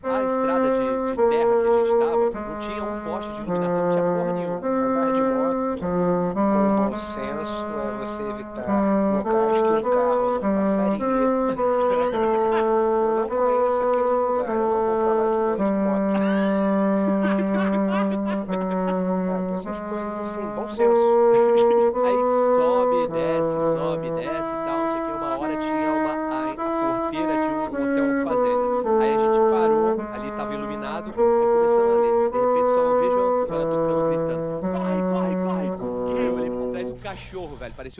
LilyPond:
\new Staff \with { instrumentName = "bassoon" } { \time 4/4 \tempo 4 = 52 c'4 ais4 gis4 f4 | c'4 f8 g8 gis4. g8 | a8 b8 g8 c'8 b8 a4 b8~ | b8 a4 g2~ g8 |
fis4 gis4 ais4 b4 | e4 e'4 dis'4 e'8 dis'8 | cis'8 b8 a4 gis4 ais4 | b4 e4 fis4 b,4 | }